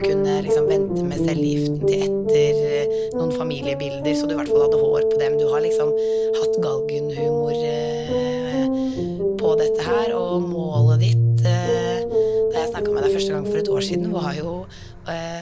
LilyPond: \new Staff \with { instrumentName = "tuba" } { \time 4/4 \tempo 4 = 134 g4 a8 g8 f8 e8 d4 | g4 a2 b4 | cis'4 d'4 a2~ | a1 |
ais2 b4 c'4 | f8 g8 a4 ais4 f4 | ais,2 ais4 a4 | ais8 gis8 g4 gis8 g8 f4 | }